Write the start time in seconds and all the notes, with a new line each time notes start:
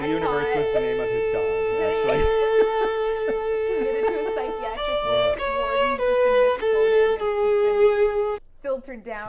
0.00 A4
4.76 D5
5.38 C#5
5.98 B4
6.61 A4
7.18 G#4